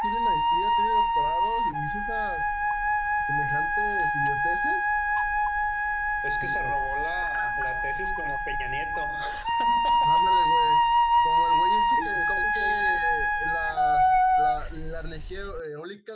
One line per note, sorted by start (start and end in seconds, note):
0.00 1.71 A#5
1.73 9.44 G#5
9.44 12.00 A#5
12.00 13.72 G#5
13.74 14.60 F#5